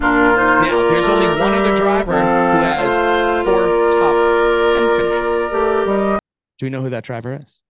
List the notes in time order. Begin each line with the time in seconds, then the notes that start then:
0.00 A#2 D4 F4 A#4
0.34 D#4 C5
0.67 A#3 F4 A#4 D5
1.02 A3
1.35 G3 G4 E5
2.06 F3 C4 A4 F5
2.76 A3 F4 C5
3.44 A#3 A#4 D5
5.50 A3 G4
5.85 G3 D#5